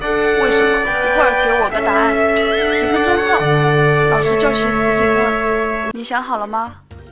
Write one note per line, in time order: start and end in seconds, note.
0.00 0.42 D4
0.00 0.84 A4
0.00 1.70 D5
0.00 0.85 F#5
0.42 0.84 C#4
0.84 1.71 B3
0.84 1.68 B4
0.84 1.70 G5
1.70 2.57 C#4
1.70 5.91 A4
1.70 2.95 E5
1.70 2.56 E5
2.56 3.39 D4
2.56 4.23 F#5
2.95 3.16 D5
3.17 3.38 C#5
3.39 4.24 D3
3.39 4.24 D5
4.23 5.91 A3
4.23 5.91 C#5
4.23 5.91 E5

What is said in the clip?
为什么，一会儿给我个答案。几分钟后，老师叫起子锦问：“你想好了吗？”